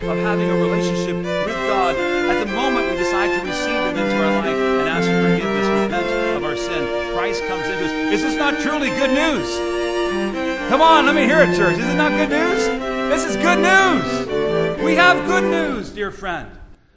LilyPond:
<<
  \new Staff \with { instrumentName = "violin" } { \time 4/4 \tempo 4 = 122 c''2~ c''8 d''8 e''4 | f''4 g''4 a''4 g''4 | f''4 e''4 f''4 e''4 | f''4 d''2 g''4~ |
g''2 a''4 ais''4~ | ais''4 g''2 a''4 | g''4 f''4 e''4 d''4 | e''4 d''4 c''4 b'4 | }
  \new Staff \with { instrumentName = "violin" } { \time 4/4 a'2~ a'8 b'8 c''4~ | c''8 b'8 c''2 d''4 | b'4 g'4 a'4 ais'4 | c''4 ais'2.~ |
ais'2 c''4 d''4~ | d''4 c''2. | b'4 a'4 g'2~ | g'4 fis'8 g'8 a'8 fis'8 g'4 | }
  \new Staff \with { instrumentName = "viola" } { \time 4/4 f'2. g'4 | f'4 g'4 f'4 d'4~ | d'4 c'2 g'4 | f'2. dis'4~ |
dis'2. f'4~ | f'4 e'8 d'8 e'4 f'4 | d'4 c'2 b4 | c'8 b8 a4 d'2 | }
  \new Staff \with { instrumentName = "cello" } { \time 4/4 f2. c'4 | d'4 e'4 f'4 b4 | g4 c'4 f4 g4 | a4 ais2 dis'4~ |
dis'4 d'4 c'4 ais4~ | ais8 g8 c'8 ais8 a8 g8 f8 e8 | f8 g8 a8 b8 c'4 g4 | c4 d8 e8 fis8 d8 g4 | }
>>